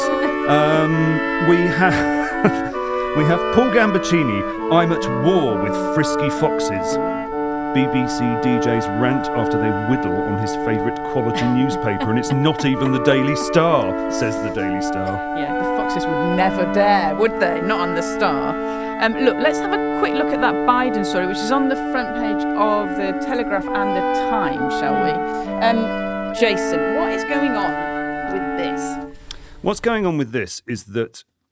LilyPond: <<
  \new Staff \with { instrumentName = "flute" } { \time 4/4 \tempo 4 = 66 d''4 e''4 fis''4 d''4~ | d''4 cis''4 d''4 e''4 | fis''1~ | fis''2 d''4 e''4 |
fis''2 e''2~ | e''4 fis''2.~ | fis''2 g''4 fis''4 | e''2 fis''2 | }
  \new Staff \with { instrumentName = "oboe" } { \time 4/4 a'2. b'4~ | b'4 a'2.~ | a'1~ | a'1~ |
a'4 b'2 a'4~ | a'1~ | a'2 b'4 fis'4 | b'4 a'2. | }
  \new Staff \with { instrumentName = "clarinet" } { \time 4/4 fis'4 e'4 d'8 e'8 fis'4 | e'2 d'4. cis'8 | d'1~ | d'2 fis'4 e'4 |
d'2. cis'4~ | cis'4 d'2.~ | d'1~ | d'4 cis'4 d'4 cis'4 | }
  \new Staff \with { instrumentName = "bassoon" } { \time 4/4 d'4 cis'4 d'8 cis'8 b8 a8 | gis4 a8 g8 fis8 d8 a4 | d1~ | d2 d'4 cis'4 |
d'4 b4 g4 a4~ | a4 d2. | d'4 cis'4 b4 a4 | g4 a4 d2 | }
>>